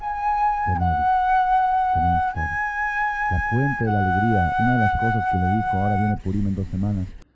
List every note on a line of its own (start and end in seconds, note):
0.00 0.78 G#5
0.78 2.32 F#5
2.32 3.85 G#5
3.85 6.19 F#5